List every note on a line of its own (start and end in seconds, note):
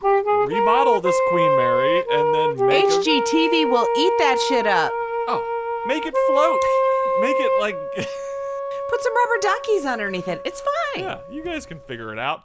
0.01 0.22 G4
0.22 0.48 G#4
0.49 1.00 A#4
1.03 2.04 C5
2.05 2.54 A#4
2.54 3.05 G4
3.05 6.10 A#4
6.12 7.64 C5
7.64 12.21 C#5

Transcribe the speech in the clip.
remodel this Queen Mary and then make a, HGTV will eat that shit up. oh make it float, make it like Put some rubber duckies underneath it. It's fine. Yeah, you guys can figure it out.